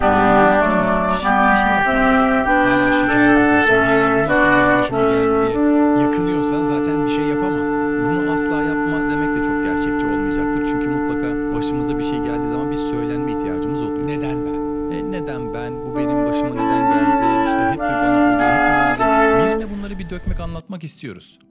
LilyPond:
<<
  \new Staff \with { instrumentName = "flute" } { \time 4/4 \tempo 4 = 98 g'4 d''2 e''4 | g''4. fis''8 e''4 d''4 | e''4 fis''2.~ | fis''1~ |
fis''1~ | fis''1~ | fis''2. a''4~ | a''8 g''8 f''2 e''4 | }
  \new Staff \with { instrumentName = "oboe" } { \time 4/4 d'2 g'2~ | g'4 a'2 fis'4 | a'1~ | a'1~ |
a'1~ | a'1~ | a'1~ | a'2 gis'4 a'4 | }
  \new Staff \with { instrumentName = "clarinet" } { \time 4/4 b4 a4 b4 c'4 | d'2 cis'4 d'4 | cis'4 d'2.~ | d'1~ |
d'1~ | d'1~ | d'2. e'8 d'8 | e'4 d'4 b4 cis'4 | }
  \new Staff \with { instrumentName = "bassoon" } { \time 4/4 g4 fis4 g4 c'4 | b4 d'4 a4 b4 | a4 d'4 d2~ | d1~ |
d1~ | d1~ | d2 d'4 cis'4~ | cis'4 d'2 a4 | }
>>